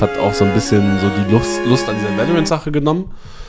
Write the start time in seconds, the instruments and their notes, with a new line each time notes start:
0.00 cello C#4, viola C#4, violin G#4 F5
0.33 cello B3
0.64 cello A#3, violin C#5 F#5
0.96 viola D#4
1.24 cello G#3, viola F4, violin G#5
1.89 cello G3, viola D#4